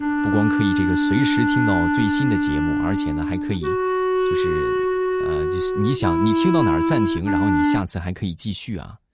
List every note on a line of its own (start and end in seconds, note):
0.00 3.57 D4
3.60 5.99 F#4
5.99 7.19 E4
7.22 7.82 D4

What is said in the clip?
不光可以这个随时听到最新的节目，而且呢还可以就是呃就是你想你听到哪儿暂停，然后你下次还可以继续啊。